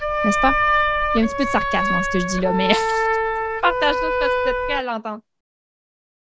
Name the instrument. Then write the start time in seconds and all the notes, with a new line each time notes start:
oboe
0.00 D5
1.21 C#5
2.43 A4
3.63 B4